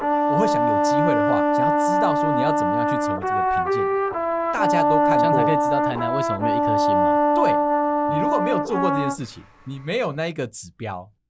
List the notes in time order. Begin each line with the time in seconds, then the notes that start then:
0.00 D4
3.21 F#4
3.66 G4
4.13 E4
4.57 D4
5.98 E4
6.40 D4
8.72 C#4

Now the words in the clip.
我会想有机会的话，想要知道说你要怎么样去成为这个评鉴员。大家都看过，这样才可以知道台南为什么没有一颗星吗？对，你如果没有做过这件事情，你没有那一个指标，